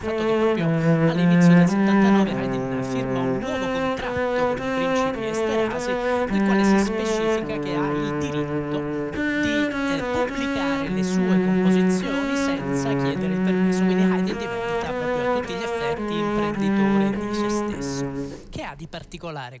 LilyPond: \new Staff \with { instrumentName = "cello" } { \time 4/4 \tempo 4 = 105 a4 e4 f4 g4 | c2 c'4 b4 | c'4 a4 b4 g4 | a4 d2. |
d'4 cis'8 b8 cis'4 fis4~ | fis4 cis'4 cis4 fis4~ | fis4 ais4 b4 ais4 | gis4 g4 gis4 cis4 | }